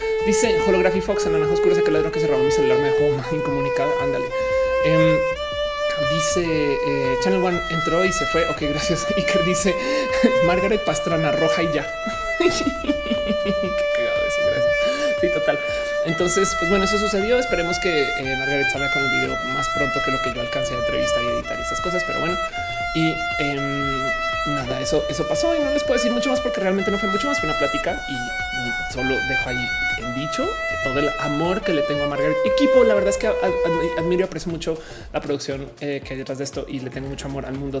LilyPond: \new Staff \with { instrumentName = "violin" } { \time 4/4 \tempo 4 = 56 a'4 gis'4 a'4 b'4 | c''4 d''4 b'4 e''4 | d''4 c''4 d''4 e''4 | d''2. e''4 |
f''4 g''8 f''8 e''4 d''4 | e''4 f''4 e''4 d''4~ | d''4 e''4 fis''4 g''8 fis''8 | e''4. d''8 c''4 b'4 | }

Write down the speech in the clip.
Dice Holography Fox en Anaja Oscura, que ladrón que se robó mi celular me dejó más incomunicada. Ándale. Em, dice eh, Channel One entró y se fue. Ok, gracias. Iker dice Margaret Pastrana roja y ya. Qué cagado eso. Gracias. Sí, total. Entonces, pues bueno, eso sucedió. Esperemos que eh, Margaret salga con el video más pronto que lo que yo alcance a entrevistar y editar y esas cosas. Pero bueno, y em, nada, eso, eso pasó y no les puedo decir mucho más porque realmente no fue mucho más. Fue una plática y solo dejo ahí en dicho todo el amor que le tengo a Margaret. Equipo, la verdad es que admiro y aprecio mucho la producción eh, que hay detrás de esto y le tengo mucho amor al mundo